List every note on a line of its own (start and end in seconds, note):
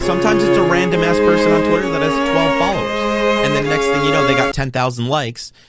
0.00 0.91 C#3
0.00 0.89 F4
0.00 2.25 G#4
0.00 0.91 C#5
0.91 1.80 G#3
0.91 1.81 D#4
0.91 1.81 C5
1.80 2.71 A#3
1.80 2.72 C#4
1.80 2.72 C#5
2.25 2.71 A#4
2.72 3.63 G#3
2.72 4.52 G#4
2.72 3.64 C5
2.72 3.63 D#5
3.64 4.52 C#4
3.64 4.52 C#5
3.64 4.52 F5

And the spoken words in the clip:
Sometimes it's a random ass person on Twitter that has 12 followers. And the next thing you know, they got 10,000 likes